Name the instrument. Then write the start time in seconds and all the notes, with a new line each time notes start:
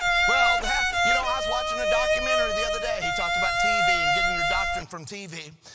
violin
0.00 F5
0.63 F#5
0.92 F5
1.23 D#5
3.00 F5